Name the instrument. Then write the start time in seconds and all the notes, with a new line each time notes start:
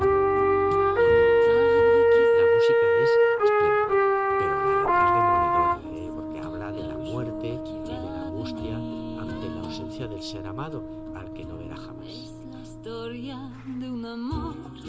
trombone
0.00 G4
0.96 A#4
3.39 G#4
3.88 G4
4.87 F4
5.77 D#4